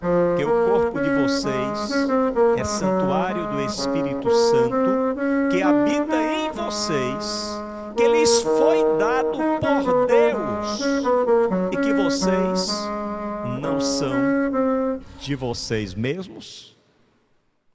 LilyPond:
\new Staff \with { instrumentName = "bassoon" } { \time 4/4 \tempo 4 = 128 f4 ais4 cis'4 gis4 | cis'8 c'8 ais8 gis8 fis4 gis4 | cis4 ais4 c'4 cis'4 | d'4 dis'4 gis2~ |
gis4 ais4 dis2 | dis'8 cis'8 b8 ais8 gis4 cis'8 b8 | ais8 fis8 cis'4 fis4 gis4~ | gis4 cis4 cis'4 c'4 | }